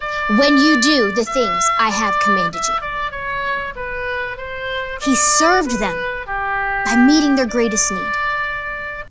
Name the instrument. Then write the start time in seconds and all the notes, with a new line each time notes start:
oboe
0.00 D5
1.26 E5
1.89 D5
2.52 E5
2.81 D5
3.11 C#5
3.75 B4
4.37 C5
5.01 D5
5.65 B4
6.26 G4
7.48 D5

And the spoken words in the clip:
when you do the things I have commanded you. He served them by meeting their greatest need.